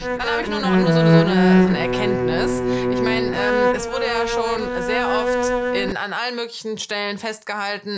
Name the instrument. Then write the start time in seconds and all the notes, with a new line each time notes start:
cello
0.01 B3
0.20 A#3
0.45 G#3
0.64 F#3
0.85 E3
1.26 F#3
1.73 B2
3.34 B3
3.75 A#3
4.59 B3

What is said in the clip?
Dann habe ich nur noch nur so, eine- so, eine, so eine Erkenntnis. Ich meine, ähm, es wurde ja schon sehr oft in, an allen möglichen Stellen festgehalten,